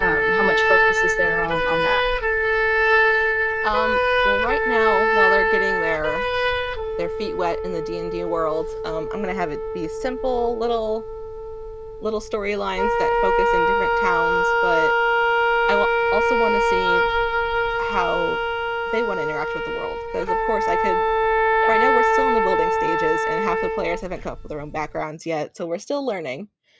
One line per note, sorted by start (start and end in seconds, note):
0.00 1.49 A4
1.49 2.21 B4
2.21 3.71 A4
3.73 4.47 B4
4.47 5.97 A4
6.03 6.76 B4
6.76 12.76 A4
12.76 20.26 A#4
20.27 24.02 A4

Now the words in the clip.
Um, how much focus is there on on that? Um. Well, right now, while they're getting their their feet wet in the D and D world, um, I'm gonna have it be simple, little little storylines that focus in different towns. But I w- also want to see how they want to interact with the world because, of course, I could yeah. Right now, we're still in the building stages, and half the players haven't come up with their own backgrounds yet, so we're still learning.